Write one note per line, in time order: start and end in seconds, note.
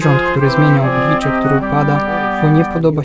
0.00 0.41 F3
0.00 0.42 F4
0.00 0.38 G#4
0.00 0.80 C5
0.39 0.82 E3
0.39 2.03 C4
0.39 0.80 G4
0.81 1.22 F3
0.81 1.20 G#4
0.81 1.20 D5
1.20 1.59 C3
1.20 1.41 G4
1.20 1.60 D#5
1.43 1.61 F#4
1.59 2.80 G3
1.59 2.81 G4
1.59 2.81 D5
2.03 2.82 B3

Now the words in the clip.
rząd, który zmienia oblicze, który upada, bo nie podoba